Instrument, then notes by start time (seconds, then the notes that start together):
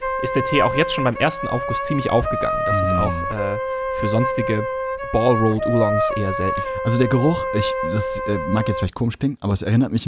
flute
0.00 C5
1.14 C#5
2.23 D#5
3.06 C#5
3.35 C5
4.97 C#5
5.57 D#5
6.10 C#5
6.64 C5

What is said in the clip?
ist der Tee auch jetzt schon beim ersten Aufguss ziemlich aufgegangen. Das ist auch äh, für sonstige Ball-Rolled Oolongs eher selten. Also der Geruch, ich, das äh, mag jetzt vielleicht komisch klingen, aber es erinnert mich